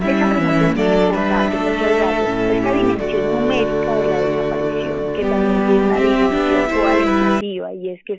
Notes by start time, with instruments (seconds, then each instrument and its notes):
0.00 cello G3, viola C#4, violin E4 E5
0.38 cello E3
0.75 cello F#3, viola D4, violin A4 D5
1.13 cello G3, violin B4 E5
1.51 cello A3, violin A4
2.24 cello A2, viola C#4
2.61 violin G4
2.98 cello D3, viola A3, violin F#4 D5
5.19 cello G3, viola B3, violin G4
5.94 cello C4, viola C4, violin E5
6.30 cello B3, viola D4
6.67 cello A3, viola E4, violin C5
7.05 cello G3, violin B4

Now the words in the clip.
Esa pregunta es muy importante. Muchas gracias. Esta dimensión numérica de la desaparición, que también tiene una dimensión cualitativa, y es que